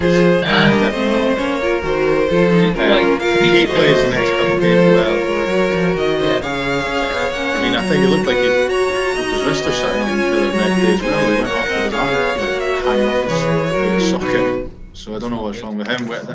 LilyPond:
<<
  \new Staff \with { instrumentName = "violin" } { \time 4/4 \tempo 4 = 131 c''4 dis''2 cis''4 | c''2 ais'4 f''4 | dis''4 cis''4 c''4 cis''4~ | cis''4 dis''4 f''2 |
fis''4 ais''4 fis''4 ais''4~ | ais''4 gis''2 ais''4 | gis''4 fis''4 f''4 fis''8 e''8 | dis''4 cis''2 b'4 | }
  \new Staff \with { instrumentName = "violin" } { \time 4/4 gis'4 ais'4 c''4. ais'8~ | ais'4 a'4 f'4 ais'4 | c''4 ais'4 a'4 ais'4~ | ais'4. c''8 cis''2~ |
cis''2 b'4 cis''4 | dis''2 cis''2 | c''4 cis''8 dis''8 cis''2 | b'2 ais'4 fis'4 | }
  \new Staff \with { instrumentName = "viola" } { \time 4/4 f'4 dis'8 d'8 c'4 cis'8 f'8 | fis'4 f'8 dis'8 cis'4 f'4 | fis'4 f'2. | fis'2 gis'2 |
cis'4 fis'2.~ | fis'2 f'4 fis'8 f'8 | dis'4 ais'4 gis'4 fis'4~ | fis'4 gis'4 fis'8 e'8 dis'4 | }
  \new Staff \with { instrumentName = "cello" } { \time 4/4 f4 g4 a4 ais4 | dis4 f4 ais2 | a4 ais4 f4 ais8 gis8 | fis8 f8 dis4 cis4 cis'8 b8 |
ais8 gis8 fis4 b4 fis'8 f'8 | dis'8 cis'8 b4 cis'4 fis4 | gis4 ais8 c'8 cis'8 b8 ais4 | b4 e4 fis4 b,4 | }
>>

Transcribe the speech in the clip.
He's, he's definitely not, but you, um, like he plays the next couple of games well. Yeah. I mean, I think it looked like he broke his wrist or something on the other night day as well. He went off with his arm like hanging off his mm. out his socket. So I don't know what's wrong with him.